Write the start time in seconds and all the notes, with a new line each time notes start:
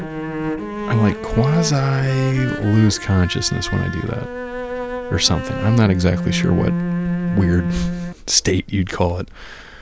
0.00 D#3
0.58 G#3
1.14 A3
1.73 A#3
2.06 C4
2.34 D4
2.62 D#4
2.92 F4
4.07 B3
5.23 C4
5.83 F3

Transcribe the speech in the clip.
I like quasi lose consciousness when I do that, or something. I'm not exactly sure what weird state you'd call it,